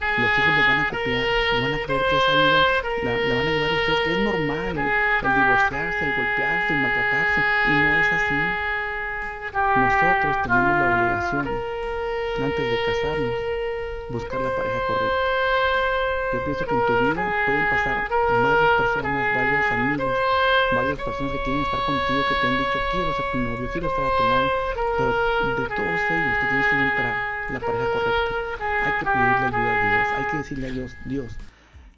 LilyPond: \new Staff \with { instrumentName = "oboe" } { \time 4/4 \tempo 4 = 63 gis'4 ais'4 c''4 ais'4~ | ais'4 gis'8 g'8 gis'2~ | gis'2 g'4 f'4 | ais'2. c''4~ |
c''4. ais'8 gis'4 ais'4 | gis'4 c''4 cis''2~ | cis''4 c''4 ais'4 gis'4~ | gis'4 ais'4 gis'8 g'8 gis'4 | }